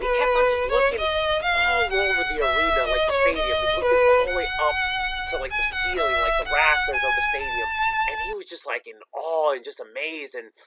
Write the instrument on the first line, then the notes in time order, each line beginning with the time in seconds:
violin
0.01 B4
0.69 C#5
0.98 D#5
1.42 F5
1.89 F#5
2.41 E5
2.85 D#5
3.09 C#5
3.35 D#5
3.81 B4
4.26 F#5
5.50 G#5
5.71 F#5
5.97 E5
6.45 F#5
6.92 G#5
7.39 A5